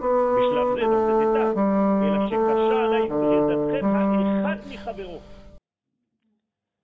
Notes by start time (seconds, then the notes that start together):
0.00 B3
0.79 A3
1.54 G3
2.29 A3
3.08 D3
3.80 G3